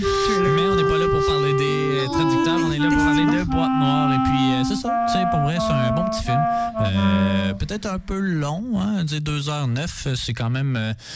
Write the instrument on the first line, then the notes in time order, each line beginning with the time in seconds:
clarinet
0.00 G4
2.09 E4
2.75 D4
3.46 C4
4.82 A#3
5.53 A3
6.24 A#3
6.72 A3
6.90 G3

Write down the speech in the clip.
thriller. Mais on n'est pas là pour parler des Non, traducteurs, on mais est là pour parler si de. Boîte Noire. Et puis, euh, c'est ça, tu sais, pour vrai, c'est un bon petit film. Peut-être un peu long, hein, dire 2h09, c'est quand même.